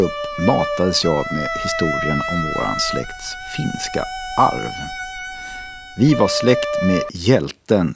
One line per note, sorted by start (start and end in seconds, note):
0.00 1.02 D5
1.03 3.03 E5
3.03 6.08 F#5
6.10 7.09 D5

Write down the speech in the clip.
upp matades jag med historien om våran släkts finska arv. Vi var släkt med hjälten